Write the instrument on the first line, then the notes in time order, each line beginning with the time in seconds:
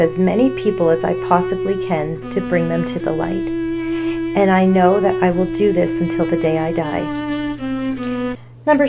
viola
0.00 F#4
2.22 B3
2.99 E4
4.54 F#4
5.32 E4
6.81 D4
7.58 C4
7.97 B3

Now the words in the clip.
as many people as I possibly can to bring them to the light. And I know that I will do this until the day I die. Number